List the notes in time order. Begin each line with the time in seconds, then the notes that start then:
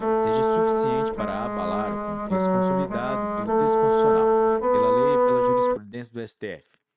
0.00 A3
1.17 G#3
2.29 F#3
2.89 G#3
3.46 A3
4.60 B3